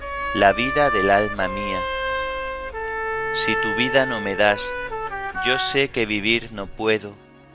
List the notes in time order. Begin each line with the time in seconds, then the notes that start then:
0.00 C#5
0.45 D5
1.38 C5
2.72 A4
4.44 B4
4.90 A4
5.10 G4
5.34 F#4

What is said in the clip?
la vida del alma mía si tu vida no me das, yo sé que vivir no puedo,